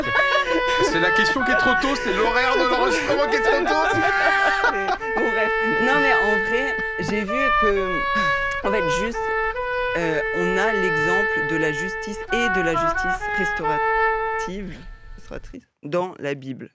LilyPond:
\new Staff \with { instrumentName = "oboe" } { \time 4/4 \tempo 4 = 132 cis''4 b'4 a'4 fis'4 | b'2. a'4 | g'2. a'4~ | a'1 |
d''4 cis''2 b'4 | a'4 b'4 a'2~ | a'2. fis'4 | e'8 fis'8 gis'4 a'2 | }